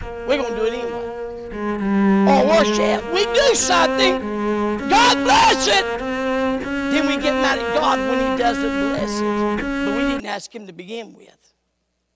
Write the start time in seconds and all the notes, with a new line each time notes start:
0.01 A#3
1.52 G#3
1.79 G3
2.39 G#3
2.99 A#3
3.61 C4
4.21 G#3
4.79 C#4
5.40 C4
5.69 A#3
5.99 C4
6.64 C#4
7.21 C4
7.51 A#3
7.80 C4
8.40 C#4
8.98 G#3
9.60 C#4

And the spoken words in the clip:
We're going to do it anyway. Or worse yet, we do something, God bless it. Then we get mad at God when he doesn't bless it. But we didn't ask him to begin with.